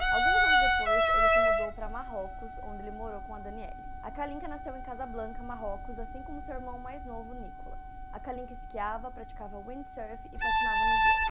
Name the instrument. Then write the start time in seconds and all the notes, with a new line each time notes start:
violin
0.00 F#5
0.85 E5
1.72 F#5
10.41 A5